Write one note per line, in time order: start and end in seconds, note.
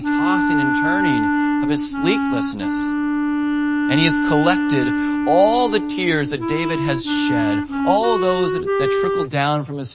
0.00 1.89 D4
1.89 2.53 C#4
2.59 6.38 D4
6.38 7.02 E4
7.02 7.66 D4
7.67 7.99 C#4
7.99 8.63 F#4
8.63 9.27 G4